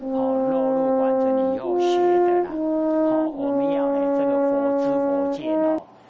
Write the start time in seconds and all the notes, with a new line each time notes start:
0.00 C4
1.63 F4
2.49 D#4
3.31 C#4
5.39 D#4